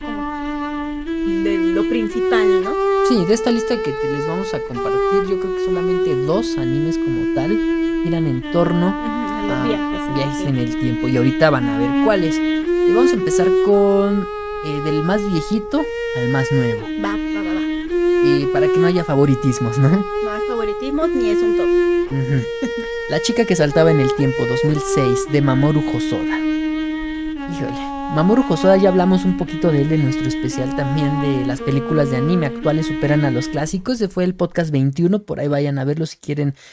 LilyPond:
\new Staff \with { instrumentName = "viola" } { \time 4/4 \tempo 4 = 57 d'4 e'4 fis'8 g'8 a'4~ | a'8 g'8 fis'4 e'2 | d'2 dis'4 cis'8 dis'8 | f'8 fis'8 gis'2 ais'4 |
dis'4 f'8 fis'8 gis'2 | f'4 ais'4. gis'8 ais'8 g'8 | dis'2 cis'2 | dis'4 cis'4 ais4 dis'4 | }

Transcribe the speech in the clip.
como lo, lo principal, ¿no? Sí, de esta lista que te- les vamos a compartir, yo creo que solamente dos animes como tal giran en torno a los a viajes. en el viajes tiempo. en el tiempo. Y ahorita van a ver cuáles. Y vamos a empezar con eh, del más viejito al más nuevo. Va, va, va, va. Eh, para que no haya favoritismos, ¿no? No hay favoritismos ni es un top. La chica que saltaba en el tiempo 2006 de Mamoru Hosoda. Híjole, Mamoru Hosoda ya hablamos un poquito de él en nuestro especial también de las películas de anime actuales superan a los clásicos. Ese fue el podcast 21, por ahí vayan a verlo si quieren